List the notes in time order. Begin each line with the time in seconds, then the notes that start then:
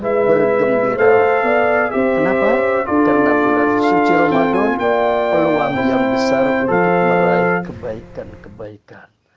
0.00 G#3 E4 B4 E5
0.95 A3 A4 C5 F5
1.43 B3 D5
1.90 C4 G4 C5 E5
2.39 C#4
2.85 D4 F4 A4 D5
3.83 F5
4.30 C4 G5
4.53 G#5
4.78 A#3 D5 G5
5.74 C4 E4 C5
6.67 F3 A4 F5